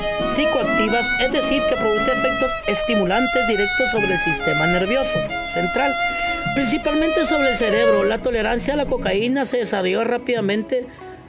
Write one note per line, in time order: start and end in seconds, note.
0.00 0.65 D#5
0.65 0.87 E5
0.87 1.31 F#5
1.34 1.73 D#5
1.73 2.62 E5
2.63 3.07 D#5
3.10 3.53 F5
3.53 3.96 F#5
3.96 4.39 G#5
4.39 4.83 F5
4.84 5.28 D#5
5.29 6.83 F5
6.83 7.26 D#5
7.26 7.59 F5
7.60 7.70 D#5
7.70 8.14 C#5